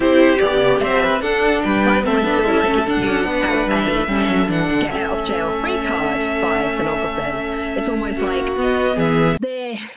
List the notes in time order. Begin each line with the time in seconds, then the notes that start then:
0.00 C4 E4 G4 C5
0.37 B3 G4 D5
0.81 C4 C5 E5
1.02 B4
1.21 D4 A4 F#5
1.62 G3 B4 G5
2.03 A3 C4 A4 E5
2.23 B3 D4
2.45 C#4 E4
2.65 A3 C#4
2.86 D4 F#5
3.05 C#4
3.25 B3 B4
3.46 A3
3.66 G3 E5
3.88 A3
4.07 G3 C#4 A4
4.27 F#3
4.46 E3 D4 F#5
4.70 D3
4.89 A3 C#4 E5
8.16 A#3 F#4
8.56 B3 D#5
8.95 E3 G#4 E5